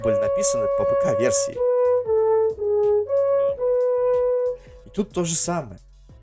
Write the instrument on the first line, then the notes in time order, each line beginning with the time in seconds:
horn
0.00 C#5
1.55 B4
2.05 A4
2.57 G#4
3.06 C#5
3.57 B4